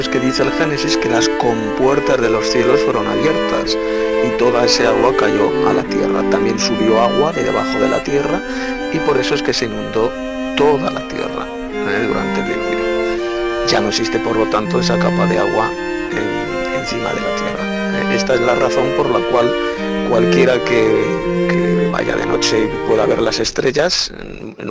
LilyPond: <<
  \new Staff \with { instrumentName = "violin" } { \time 4/4 \tempo 4 = 82 e''4 a'4. b'8 c''4 | d''4 c''4 b'4 a'4 | g'4 d''4 e''4 g''4~ | g''4 dis''2. |
f''2 g''2 | a''2 f''2 | g''4 f''8 dis''8 d''4 dis''4 | d''8 c''4. ais'2 | }
  \new Staff \with { instrumentName = "violin" } { \time 4/4 e'2~ e'8 gis'8 a'4 | b'4 a'4. g'4 fis'8 | d'4 g'2.~ | g'1 |
gis'8 ais'8 c''4 d''4 c''4~ | c''2 ais'8 c''8 d''4 | dis''8 d''8 c''4 ais'4. a'8 | ais'4. a'8 f'4 g'4 | }
  \new Staff \with { instrumentName = "viola" } { \time 4/4 c'8 d'8 e'4 d'4 e'4~ | e'2 d'4. c'8 | b2 c'4 d'8 c'8 | d'4 c'2.~ |
c'4 f'2 e'4 | f'2. ais'4~ | ais'4 f'2 dis'8 f'8 | g'4 f'8. dis'16 d'4 dis'4 | }
  \new Staff \with { instrumentName = "cello" } { \time 4/4 a8 b8 c'8 d'8 c'8 b8 a4 | gis4 a4 b8 c'8 d'8 d8 | g2 c'4 b4~ | b4 c'2 ais4 |
gis16 a16 g8 a4 ais4 c'4 | f4 f'8 dis'8 d'8 c'8 ais8 gis8 | g4 a4 ais8 d'8 g8 f8 | dis4 f4 ais,4 dis4 | }
>>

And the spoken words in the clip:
es que dice el Génesis que las compuertas de los cielos fueron abiertas y toda ese agua cayó a la tierra. También subió agua de debajo de la tierra y por eso es que se inundó toda la tierra ¿eh? durante el diluvio. Ya no existe, por lo tanto, esa capa de agua encima de la Tierra. ¿eh? Esta es la razón por la cual cualquiera que, vaya de noche y pueda ver las estrellas en,